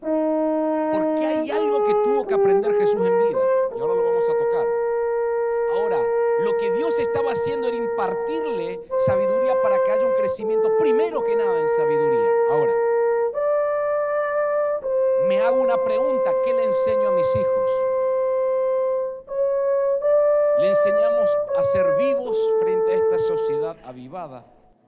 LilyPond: \new Staff \with { instrumentName = "horn" } { \time 4/4 \tempo 4 = 81 dis'2 gis'4 g'8 gis'8 | ais'8 c''8 ais'2.~ | ais'1 | c''2 a'4 ais'4~ |
ais'2 d''2 | c''1~ | c''2 cis''4 d''4~ | d''4 cis''4 a'2 | }